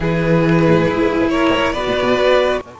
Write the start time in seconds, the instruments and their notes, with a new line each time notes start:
0.00 cello E3, viola E4, violin G#4 B4
0.88 cello E4
1.29 violin A#4 C#5
1.72 cello B3, viola F#4, violin B4 D5